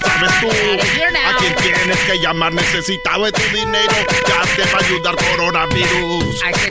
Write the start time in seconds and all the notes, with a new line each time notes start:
0.00 F#4
0.42 B4
3.56 A4
3.99 B4
4.44 C5
4.88 B4